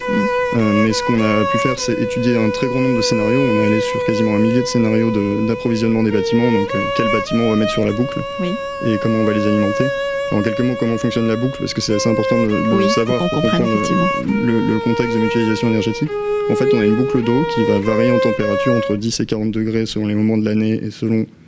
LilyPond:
\new Staff \with { instrumentName = "violin" } { \time 4/4 \tempo 4 = 101 b'4 cis''8 b'8 cis''4 b'4~ | b'1~ | b'2~ b'16 ais'4 cis''8.~ | cis''16 dis''4 cis''2~ cis''8.~ |
cis''1 | c''4 cis''4 dis''4 cis''4 | ais'2. gis'4~ | gis'4 ais'4 c''4 cis''4 | }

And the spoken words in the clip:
Mmh. Euh, mais ce qu'on a pu faire c'est étudier un très grand nombre de scénarios. On est allé sur quasiment un millier de scénarios d'approvisionnement des bâtiments. Donc quel bâtiment on va mettre sur la boucle et comment on va les alimenter. En quelques mots, comment fonctionne la boucle, parce que c'est assez important de le, savoir pour, comprendre le, le, contexte de mutualisation énergétique. En fait, on a une boucle d'eau qui va varier en température entre 10 et 40 degrés selon les moments de l'année et selon